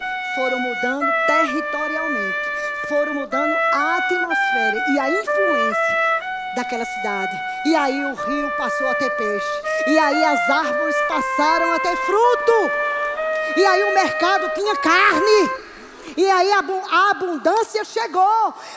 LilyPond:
\new Staff \with { instrumentName = "trumpet" } { \time 4/4 \tempo 4 = 123 fis''2 e''4 d''4~ | d''2~ d''8. e''4 fis''16~ | fis''8. g''4 fis''8 e''8 d''4 e''16~ | e''8. fis''2.~ fis''16~ |
fis''8. d''2. dis''16~ | dis''8. f''4 d''4 c''4~ c''16~ | c''4 d''2 dis''4~ | dis''2 cis''4 c''4 | }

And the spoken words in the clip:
foram mudando territorialmente, foram mudando a atmosfera e a influência daquela cidade. E aí o rio passou a ter peixe. E aí as árvores passaram a ter fruto. E aí o mercado tinha carne. E aí a abundância chegou.